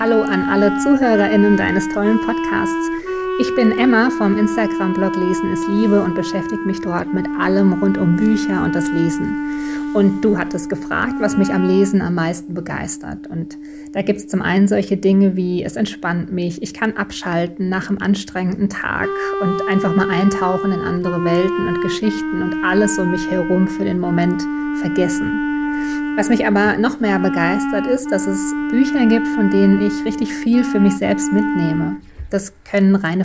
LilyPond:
\new Staff \with { instrumentName = "clarinet" } { \time 4/4 \tempo 4 = 60 cis'4 dis'4 e'4 fis'4 | e'2. d'4~ | d'2. cis'4 | d'1~ |
d'2. g'4~ | g'4 f'4 dis'2 | d'2. cis'4 | d'2~ d'8 cis'8 d'4 | }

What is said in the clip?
hallo an alle Zuhörerinnen deines tollen Podcasts. Ich bin Emma vom Instagram-Blog Lesen ist Liebe und beschäftige mich dort mit allem rund um Bücher und das Lesen. Und du hattest gefragt, was mich am Lesen am meisten begeistert. Und da gibt es zum einen solche Dinge wie, es entspannt mich, ich kann abschalten nach einem anstrengenden Tag und einfach mal eintauchen in andere Welten und Geschichten und alles um mich herum für den Moment vergessen. Was mich aber noch mehr begeistert ist, dass es Bücher gibt, von denen ich richtig viel für mich selbst mitnehme. Das können reine